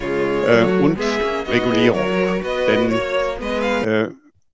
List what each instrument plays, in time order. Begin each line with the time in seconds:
0.00 cello C#3, viola G#3, violin F4 C#5
0.48 cello F#3, viola A3, violin F#4
0.95 cello G#3, viola B3, violin G#4 E5
1.21 cello A#3, viola C#4
1.44 cello B3, viola D#4, violin F#4 D#5
1.68 viola E4, violin G#4
1.93 cello F#3, viola F#4, violin A#4 C#5
2.42 cello B3, violin B4 D#5
2.88 cello A#3, violin C#5
3.37 cello G#3, viola B3, violin B4 D#5
3.61 violin F5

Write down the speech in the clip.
Äh, und Regulierung. Denn äh,